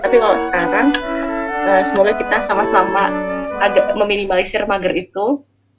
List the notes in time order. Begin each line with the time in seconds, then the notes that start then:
0.00 A#3 F#4 C#5 F#5
0.26 E4
0.49 B3 D4 B4
0.99 C#4 E4 E5
1.27 A4
1.48 D4 F#5
1.77 C#4
1.99 G#3 B3 B4 E5
2.26 D5
2.48 A3 E4 A4 C#5
2.97 F#3 D4 D5
3.24 C#4
3.49 G#3 B3 B4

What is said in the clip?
Tapi kalau sekarang eh, semoga kita sama-sama agak meminimalisir mager itu